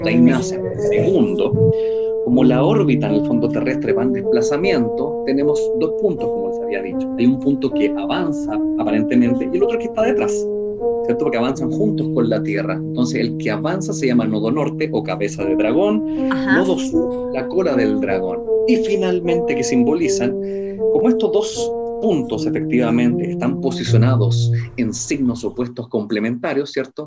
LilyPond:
\new Staff \with { instrumentName = "tuba" } { \time 4/4 \tempo 4 = 78 e8 fis8 gis4 a4 d4 | d'4 g8 a8 ais4 a4 | ais4 c'4 d'4 dis'8 d'8 | c'8 ais8 gis4 ais4 dis4~ |
dis1 | dis'4 c'4 b4 c'8 ais8 | a4 ais4 g4 a4 | ais4 dis4 f4 ais,4 | }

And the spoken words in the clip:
De ahí nace. Segundo, como la órbita en el fondo terrestre va en desplazamiento, tenemos dos puntos, como les había dicho. Hay un punto que avanza aparentemente y el otro que está detrás, ¿cierto? Porque avanzan juntos con la Tierra. Entonces, el que avanza se llama nodo norte o cabeza de dragón, nodo sur, la cola del dragón. Y finalmente, que simbolizan, como estos dos puntos efectivamente están posicionados en signos opuestos complementarios, ¿cierto?